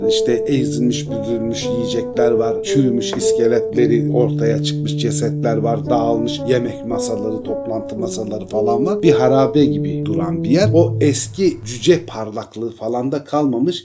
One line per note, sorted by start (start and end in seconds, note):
0.00 0.53 A3
0.53 1.06 D3
1.08 1.61 C#4
1.61 2.14 B3
2.14 2.66 A3
2.66 3.19 G3
3.20 3.72 A3
3.72 5.84 D3
5.86 6.36 D4
6.36 6.90 C#4
6.90 7.43 B3
7.45 7.96 C#4
7.96 8.49 F#3
8.51 9.02 G#3
9.02 9.55 A3
9.57 10.08 D3
10.08 10.61 E3
10.62 11.15 A2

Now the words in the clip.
işte ezilmiş büzülmüş yiyecekler var. Çürümüş iskeletleri ortaya çıkmış cesetler var. Dağılmış yemek masaları, toplantı masaları falan var. Bir harabe gibi duran bir yer. O eski cüce parlaklığı falan da kalmamış.